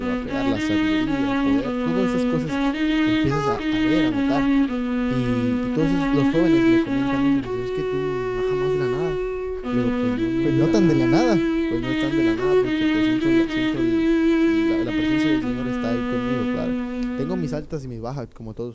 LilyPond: \new Staff \with { instrumentName = "viola" } { \time 4/4 \tempo 4 = 109 b8 cis'8 dis'4 cis'4 b4~ | b8 cis'8 dis'4 gis'8 dis'4 cis'8~ | cis'8 b2 cis'4 e'8~ | e'8 cis'4 fis'2~ fis'8~ |
fis'4. b4 e'4.~ | e'4. dis'8 e'8 fis'8 dis'4 | e'8 dis'8 e'2 dis'4 | b1 | }